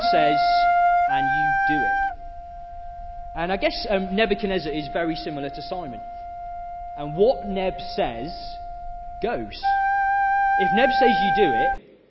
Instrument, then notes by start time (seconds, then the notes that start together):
flute
0.00 F5
1.07 G5
2.09 F5
9.61 G5